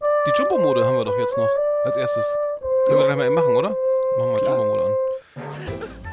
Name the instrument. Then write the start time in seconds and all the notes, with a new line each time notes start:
horn
0.01 D5
0.52 C5
1.05 B4
1.31 C#5
1.56 D5
2.61 C5
3.13 B4
3.66 C5